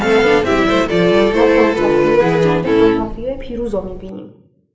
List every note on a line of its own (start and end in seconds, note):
0.00 0.21 A3
0.00 0.24 C4
0.00 0.46 A4
0.00 0.44 F5
0.21 0.43 B3
0.21 0.44 D4
0.43 0.65 C4
0.43 0.88 E4
0.43 0.67 G4
0.43 0.88 E5
0.67 0.88 A3
0.67 0.87 C5
0.87 1.10 F3
0.87 1.33 F4
0.87 2.18 A4
0.87 1.33 D5
1.10 1.31 G3
1.31 1.75 A3
1.31 1.75 E4
1.31 1.74 C5
1.74 2.20 D3
1.74 2.19 F4
1.74 2.62 B4
2.19 2.65 E3
2.19 2.42 E4
2.19 2.63 G#4
2.42 2.63 D4
2.63 3.08 A2
2.63 3.07 C#4
2.63 3.09 E4
2.63 3.08 A4